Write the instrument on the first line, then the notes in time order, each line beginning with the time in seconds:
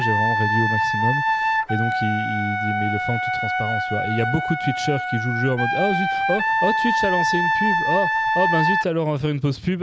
trumpet
0.00 A5
1.68 F#5
5.57 G5
6.38 A5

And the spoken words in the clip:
J'ai vraiment réduit au maximum. Et donc, il, il dit Mais il le fait en toute transparence. Tu vois. Et il y a beaucoup de Twitchers qui jouent le jeu en mode Oh zut, oh, oh Twitch a lancé une pub. Oh, oh ben zut, alors on va faire une pause pub.